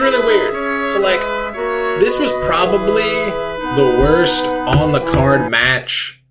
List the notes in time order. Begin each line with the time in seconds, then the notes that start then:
0.00 E4 G#4 B4 E5
0.26 D#4
0.51 C#4 C#5
1.01 G#3 B4
1.53 A#3 F#4 C#5
2.06 B3 B4 D#5
2.55 E3 G#4 E5
3.56 B3 D#4 F#5
4.99 E3 E4 G#5
5.26 D#4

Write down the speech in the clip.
really weird. So like, this was probably the worst on the card match